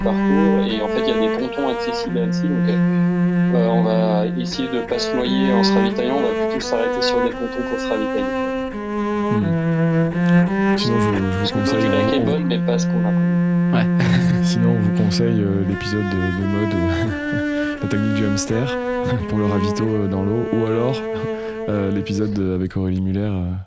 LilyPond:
\new Staff \with { instrumentName = "cello" } { \time 4/4 \tempo 4 = 86 g4 a4 ais4 f4~ | f2~ f8 ais8 a8 g8~ | g8 a4 b4 c'4.~ | c'8 gis4 e4 f8 g8 gis8 |
ais8 c'4 f2~ f8~ | f2~ f8 f'4 e'8~ | e'8 d'4 cis'4 b4 gis8~ | gis8 a2.~ a8 | }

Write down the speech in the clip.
parcours et en fait, il y a des pontons accessibles à Annecy, donc on va essayer de pas se noyer en se ravitaillant. On va plutôt s'arrêter sur des pontons pour se ravitailler. quand même. Hmm. Sinon, je vous, je vous Parce que l'eau conseille. du lac est on bonne, mais pas ce quand Sinon, on vous conseille euh, l'épisode de, de mode où la technique du hamster pour le ravito euh, dans l'eau, ou alors euh, l'épisode de- avec Aurélie Muller, euh,